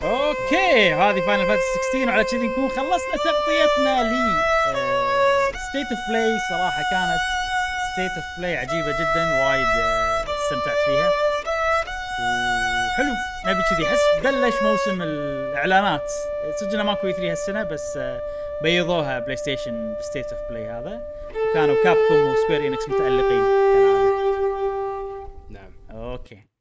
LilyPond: \new Staff \with { instrumentName = "violin" } { \time 4/4 \tempo 4 = 76 c''1 | d''4 e''4 cis''4 fis''4~ | fis''2. e''4~ | e''4 d''4. e''8 fis''4~ |
fis''4 e''8 d''8 cis''4 d''4~ | d''1~ | d''2. a'4~ | a'4 g'2. | }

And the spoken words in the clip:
okay هذه Final Fantasy 16 وعلى كذي نكون خلصنا تغطيتنا ل State of Play صراحة كانت State of Play عجيبة جدا وايد آه، استمتعت فيها. وحلو نبي كذي احس بلش موسم الإعلانات. إنه ماكو E3 هالسنة بس آه، بيضوها PlayStation ب State of Play هذا. وكانوا Capcom و Square Enix متألقين كالعادة. نعم. okay.